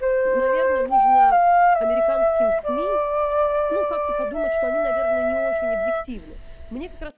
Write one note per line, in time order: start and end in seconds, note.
0.00 0.87 C5
0.89 1.31 G5
1.31 1.74 F5
1.74 2.61 E5
2.62 4.32 D5
4.32 6.06 E5